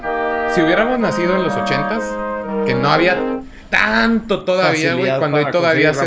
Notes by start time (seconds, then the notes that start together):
0.00 D#3 A#3 G4 D#5
0.97 G#3 D#4 C5
1.22 F#3
1.44 G3 A#3 C#5
1.94 G#3 C5
2.42 D#3 G3 A#4
2.67 C#4
2.91 F3 G#3 C4 G#4
3.14 D#3 C4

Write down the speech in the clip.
si hubiéramos nacido en los ochentas, que no había tanto todavía, güey, cuando para hoy todavía se...